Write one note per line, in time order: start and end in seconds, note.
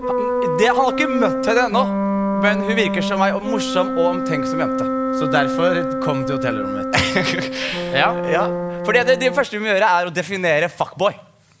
0.00 0.84 B3
0.84 1.70 C4
1.70 3.41 G3
3.42 7.70 C4
7.71 9.42 F3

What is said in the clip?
Han, det, han har ikke møtt henne ennå, men hun virker som ei morsom og omtenksom jente. Så derfor kom til hotellrommet mitt. Ja. Ja. Fordi det, det første vi må gjøre, er å definere fuckboy.